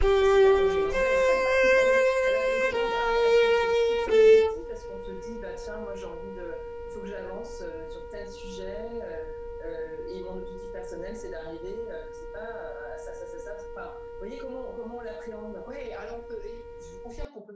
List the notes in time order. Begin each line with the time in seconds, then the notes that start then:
0.01 G4
0.92 C5
2.71 A#4
4.08 A4
4.54 A#4